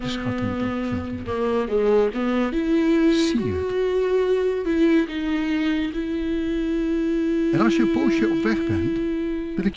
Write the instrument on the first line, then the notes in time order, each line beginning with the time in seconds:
viola
0.00 B3
1.26 A#3
1.68 G#3
2.14 B3
2.52 E4
3.38 F#4
4.65 E4
5.07 D#4
5.93 E4